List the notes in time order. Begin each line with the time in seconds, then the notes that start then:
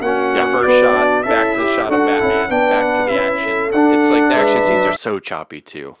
0.00 A#3 C#4 F#4 F#5
0.62 B3 D5
0.92 D4
1.23 C#4 E4 A4 E5
1.57 G4
1.85 D4 F#4 A4 F#5
2.18 C#4 E4
2.48 B3 D4 B4 G5
2.81 F#5
3.08 C#4 E4 E5
3.43 A4
3.72 D4 F#5
4.32 G#3 B4
4.38 E5
4.66 F#3